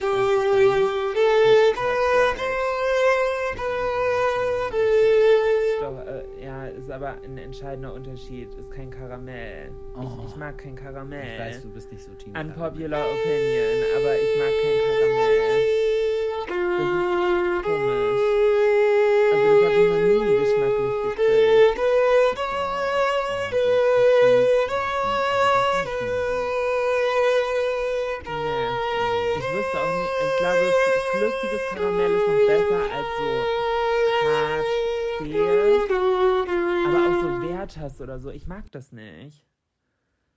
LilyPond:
\new Staff \with { instrumentName = "violin" } { \time 4/4 \tempo 4 = 51 g'4 a'8 b'8 c''4 b'4 | a'4 g'2.~ | g'2. a'4~ | a'2 f'4 gis'4~ |
gis'2 a'8 b'8 cis''4 | b'4 cis''4 b'2 | ais'4 c''2 gis'4 | ais'2 gis'8 fis'8 f'4 | }